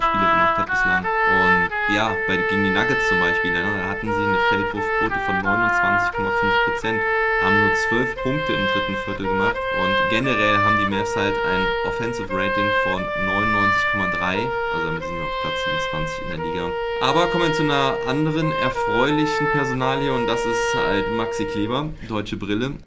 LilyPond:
\new Staff \with { instrumentName = "oboe" } { \time 4/4 \tempo 4 = 88 e'4 fis'8 a'4 gis'8 a'4~ | a'2 ais'4 a'8 g'8 | f'4 ais'4 a'2 | c''4. ais'8 c''4 d''4 |
ais'2 c''4 d''4~ | d''4 ais'4 c''2 | ais'2. c''8 ais'8 | a'4 ais'2. | }